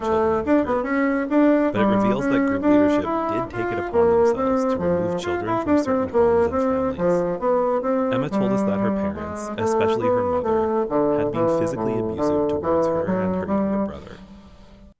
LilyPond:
\new Staff \with { instrumentName = "bassoon" } { \time 4/4 \tempo 4 = 138 a4 d'8 b8 cis'4 d'4 | g4 cis'4 d'4 e'4 | f'4 ais4 c'4 f4 | f'8 e'8 d'8 c'8 ais4 c'4 |
f4 b4 c'4 g4~ | g4 gis4 a4 b4 | a4 d4 e4 a,4 | d4 e4 fis4 g4 | }